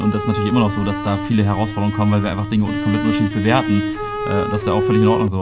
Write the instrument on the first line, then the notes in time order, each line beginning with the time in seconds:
viola
0.00 G#4
0.65 D4
1.31 D#4
2.66 D4
3.30 D#4
3.94 G#4
4.60 F#4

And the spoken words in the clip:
Und das ist natürlich immer noch so, dass da viele Herausforderungen kommen, weil wir einfach Dinge komplett unterschiedlich bewerten. Äh, das ist ja auch völlig in Ordnung so.